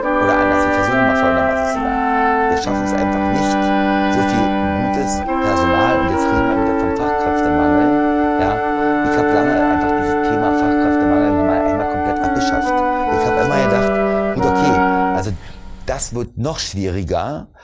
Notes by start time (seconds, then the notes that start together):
0.00 B3 D4 G4 D5
0.87 C4 E5
1.74 A3 A4 F#5
2.63 G3 D4 B4 G5
5.24 C4 E4 C5
6.11 C#4 A#4
6.55 A4
6.97 D4 F#5
8.74 D3
10.44 D4
11.35 E5
11.77 F#5
12.18 C#4
12.62 B3 B4
13.05 A3
13.48 G3 G4 E5
14.35 F#3 C#4 A#4 F#5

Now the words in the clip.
oder anders, ich versuche mal folgendermaßen zu sagen Wir schaffen es einfach nicht, so viel gutes Personal und jetzt reden wir wieder vom Fachkräftemangel. Ja, ich habe lange einfach dieses Thema Fachkräftemangel mal einmal komplett abgeschafft. Ich habe immer gedacht, gut, okay, also das wird noch schwieriger,